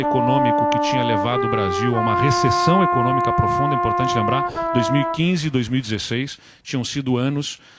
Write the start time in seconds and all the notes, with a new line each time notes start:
0.00 D4
1.31 G4
1.94 F4
4.54 E4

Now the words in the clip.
econômico que tinha levado o Brasil a uma recessão econômica profunda. É importante lembrar, 2015 e 2016 tinham sido anos